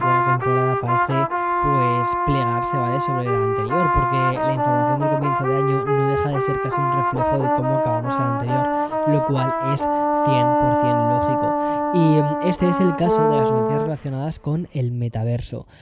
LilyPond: \new Staff \with { instrumentName = "trombone" } { \time 4/4 \tempo 4 = 138 f'4 g'4 f'8 e'8 f'4~ | f'2.~ f'8 g'8~ | g'8 f'4. dis'8 d'4 dis'8 | f'8 g'4 gis'4 g'4 f'8~ |
f'8 dis'8 d'8 dis'4 cis'4 d'8~ | d'8 dis'4 e'4 d'4.~ | d'1~ | d'4 cis'4 a2 | }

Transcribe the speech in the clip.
cuarta temporada parece pues plegarse, ¿vale? Sobre la anterior, porque la información del comienzo de año no deja de ser casi un reflejo de cómo acabamos el anterior, lo cual es 100% lógico. Y mm, este es el caso de las noticias relacionadas con el metaverso,